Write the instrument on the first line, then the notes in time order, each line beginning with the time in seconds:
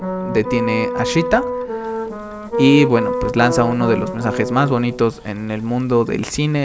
bassoon
0.00 F#3
0.42 B3
1.67 A3
2.09 G#3
2.50 A#3
2.90 B3
3.34 E3
3.78 F#3
4.16 B2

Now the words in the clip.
detiene a Shita. Y bueno, pues lanza uno de los mensajes más bonitos en el mundo del cine,